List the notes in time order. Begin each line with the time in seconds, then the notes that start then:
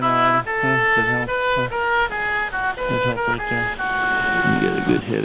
0.00 E4
0.45 A4
1.27 B4
1.70 A#4
2.09 G#4
2.51 F#4
2.76 B4
3.15 A#4
3.37 G#4
3.77 F#4